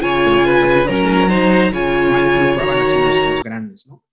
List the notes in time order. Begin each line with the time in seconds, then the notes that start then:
0.00 C#3 F4 C#5 G#5
0.45 B4
0.86 F#3 C#4 A#4 A#5
1.28 D#4 C5
1.72 C#3 F4 C#5 G#5
2.58 D#3 F#4 A#5